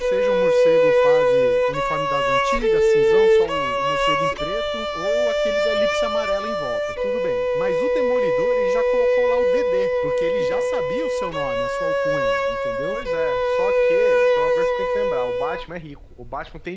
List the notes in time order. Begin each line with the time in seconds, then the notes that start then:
0.00 B4
1.73 C#5
2.61 A4
3.48 C#5
4.37 D5
6.96 B4
11.32 C#5
13.04 B4